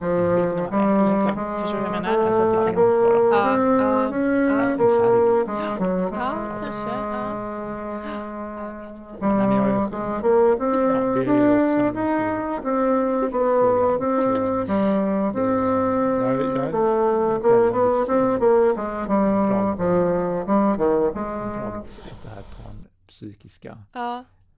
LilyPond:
\new Staff \with { instrumentName = "bassoon" } { \time 4/4 \tempo 4 = 88 f4 g4 gis4 a4 | ais4 c'4 cis'4 ais4 | gis8 fis8 gis2.~ | gis4. g4 gis8 ais8 c'8~ |
c'8 d'4 dis'4 c'4 b8~ | b8 c'4 g4 c'4.~ | c'8 a4 ais8 b8 c'8 ais8 gis8 | g4 f4 g8 dis8 gis4 | }